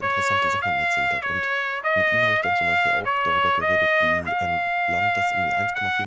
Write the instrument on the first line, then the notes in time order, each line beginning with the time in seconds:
trumpet
0.01 C#5
0.61 F5
1.21 C#5
1.83 D#5
2.42 F5
3.04 C#5
3.60 D#5
4.26 F5
5.75 F#5